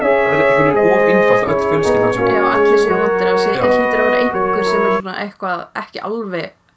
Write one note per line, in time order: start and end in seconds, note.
0.00 0.72 C#4
0.00 1.45 G#4
0.00 0.73 C#5
0.00 0.71 E5
0.72 1.44 G#3
0.72 1.45 C5
0.72 1.47 D#5
1.45 1.82 C#4
1.45 1.81 E4
1.45 2.16 G#4
1.45 3.61 C#5
1.82 2.18 B3
1.82 2.14 D#4
2.14 2.53 A#3
2.14 2.85 C#4
2.14 2.51 F#4
2.52 2.87 G#3
2.52 2.86 G#4
2.86 3.59 F#3
2.86 4.65 F#4
2.86 3.57 A#4
3.58 4.32 B3
3.58 4.30 B4
3.58 4.32 D#5
4.31 5.00 F#3
4.31 5.00 A#4
4.31 5.00 C#5
4.65 5.00 E4